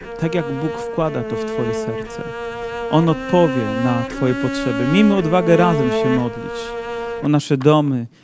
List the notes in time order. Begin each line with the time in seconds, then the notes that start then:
0.03 A#3
1.05 A3
2.05 A#3
3.08 C4
4.13 C#4
5.20 A3
6.20 A#3